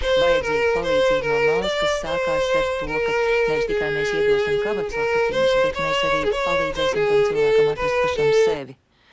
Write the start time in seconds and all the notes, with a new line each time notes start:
0.02 C5
0.41 A#4
0.83 C5
1.21 A#4
1.61 D5
2.06 C5
2.87 A#4
3.67 G#4
4.91 A#4
5.31 C5
5.74 C#5
6.23 G#4
6.32 C#5
6.75 C5
6.94 G#4
7.34 A4
7.76 B4
8.15 A4